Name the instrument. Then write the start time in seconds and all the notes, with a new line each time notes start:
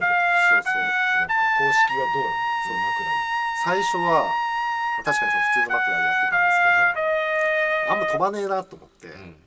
trumpet
0.00 F5
0.64 F#5
1.28 A5
1.88 A#5
5.05 G#5
5.68 F#5
6.31 F5
6.95 D#5